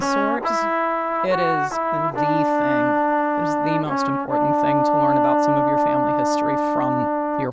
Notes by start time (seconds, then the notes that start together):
0.00 C#4
0.43 E4
1.30 F#4
1.71 E4
2.15 D4
3.88 C#4
4.28 D4